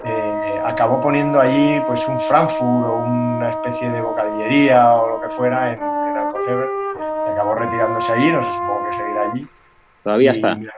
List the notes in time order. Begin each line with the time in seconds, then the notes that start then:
0.00 D#4
5.76 D4
6.34 G4
6.98 D#4
7.57 F4